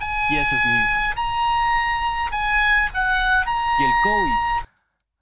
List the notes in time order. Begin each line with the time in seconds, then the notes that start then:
0.00 G#5
1.15 A#5
2.31 G#5
2.94 F#5
3.46 A#5